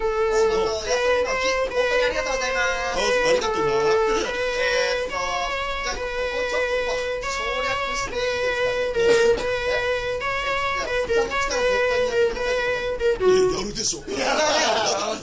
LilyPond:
\new Staff \with { instrumentName = "viola" } { \time 4/4 \tempo 4 = 141 a'2 b'4 c''4 | b'4 c''2 b'4 | a'2 b'2 | cis''2 b'2~ |
b'4 cis''2 b'4~ | b'4 ais'4 b'2 | cis''4. b'8 ais'8 cis''8 b'4~ | b'8 ais'8 b'4. ais'8 fis'4 | }